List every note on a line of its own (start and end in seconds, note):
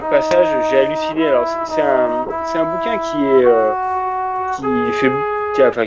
0.00 1.15 D#4
1.16 1.69 E4
1.69 2.27 D#4
2.29 3.44 E4
3.44 4.59 F#4
4.63 5.73 G#4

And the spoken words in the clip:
passage, j'ai halluciné. Alors, c'est- un, c'est un bouquin qui est qui fait qui a, enfin,